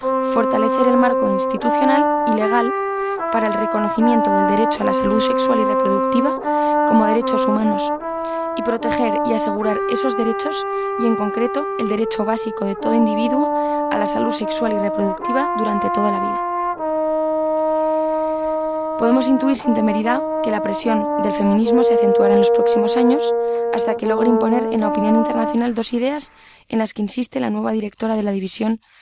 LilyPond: \new Staff \with { instrumentName = "trombone" } { \time 4/4 \tempo 4 = 75 c'2 d'4 g'4 | e'4 d'4 c'2 | d'4 c'8 d'8 e'4 d'4 | g'2. a'4 |
d'2 dis'4 f'4~ | f'4 dis'2.~ | dis'8 d'8 dis'4 d'4 ais4~ | ais2 a4 d'4 | }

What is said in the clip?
fortalecer el marco institucional y legal para el reconocimiento del derecho a la salud sexual y reproductiva como derechos humanos y proteger y asegurar esos derechos y, en concreto, el derecho básico de todo individuo a la salud sexual y reproductiva durante toda la vida. Podemos intuir sin temeridad que la presión del feminismo se acentuará en los próximos años hasta que logre imponer en la opinión internacional dos ideas en las que insiste la nueva directora de la División